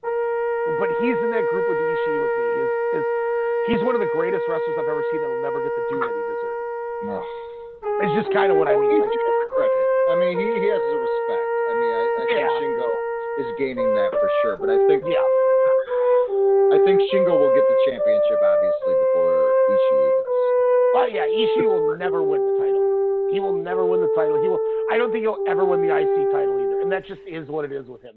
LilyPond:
\new Staff \with { instrumentName = "horn" } { \time 4/4 \tempo 4 = 71 ais'1~ | ais'1~ | ais'4~ ais'16 gis'8 g'8 gis'8 ais'8 c''8.~ | c''16 ais'2.~ ais'8.~ |
ais'16 c''8 d''8 g'8 c''4 b'8 g'8.~ | g'16 c''4 d''4 c''4.~ c''16 | b'4 a'4 g'2 | a'2 g'2 | }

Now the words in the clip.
But he's in that group with Ishii with me. His is he's one of the greatest wrestlers I've ever seen that'll never get the due that he deserves. It's just kind of what I mean. he Like has the credit. I mean, he, he has the respect. I mean, I, I Yeah. think Shingo is gaining that for sure. But I think yeah, I think Shingo will get the championship obviously before Ishii does. well, yeah, Ishii will never win the title. He will never win the title. He will. I don't think he'll ever win the IC title either. And that just is what it is with him.